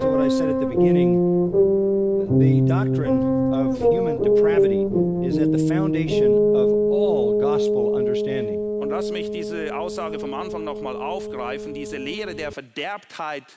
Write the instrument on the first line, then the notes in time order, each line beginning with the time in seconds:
tuba
0.00 C4
0.75 F3
1.52 G3
2.29 C3
3.04 C4
3.80 A#3
4.20 G#3
4.53 G3
4.93 F3
5.29 D#3
6.09 G#3